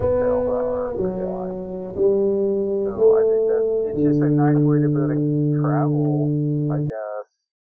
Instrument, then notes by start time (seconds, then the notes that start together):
tuba
0.00 B3
0.97 F#3
1.95 G3
2.97 A3
3.93 D3